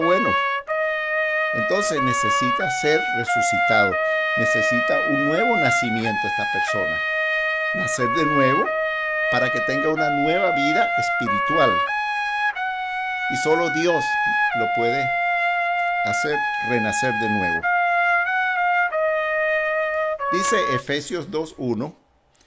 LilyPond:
\new Staff \with { instrumentName = "trumpet" } { \time 4/4 \tempo 4 = 92 cis''4 dis''2 cis''4 | fis''4 f''4 dis''2~ | dis''16 f''8. fis''16 gis''4 dis''4.~ dis''16~ | dis''16 cis''4 dis''2 f''8.~ |
f''4~ f''16 cis''4 gis''4 fis''8.~ | fis''4~ fis''16 gis''4 f''4.~ f''16~ | f''4 gis''2 f''4 | fis''8 f''8 dis''2 cis''4 | }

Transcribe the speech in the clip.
bueno. Entonces necesita ser resucitado. Necesita un nuevo nacimiento esta persona. Nacer de nuevo para que tenga una nueva vida espiritual. Y solo Dios lo puede hacer renacer de nuevo. Dice Efesios 2.1,